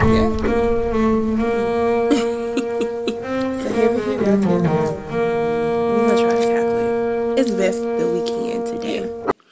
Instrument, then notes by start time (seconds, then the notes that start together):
double bass
0.00 A3
0.47 A#3
0.92 A3
1.37 A#3
3.22 C4
3.73 A#3
3.96 G#3
4.21 G3
4.43 F3
4.65 D#3
5.10 A#3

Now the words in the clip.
Yeah. it's a heavy hit. I tell y'all. We're gonna try to tackle it as best that we can today. Yeah.